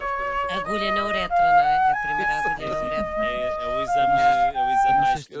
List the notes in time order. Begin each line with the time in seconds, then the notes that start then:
0.00 C#5
0.64 D#5
1.29 F5
1.62 F#5
1.92 G#5
2.57 D#5
3.86 F5
4.54 G5